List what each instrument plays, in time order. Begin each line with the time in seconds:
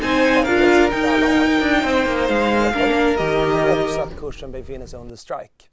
0.00 cello C4, viola D#4, violin C5 G#5
0.42 cello D4, viola F4, violin A#4 F5
0.90 viola D#4, cello D#4, violin G5
1.60 cello D4
1.82 cello C4, violin C5
2.05 cello A#3
2.28 cello G#3, violin F5
2.73 cello A#3, viola D4, violin A#4
3.16 cello D#3, viola G4, violin D#5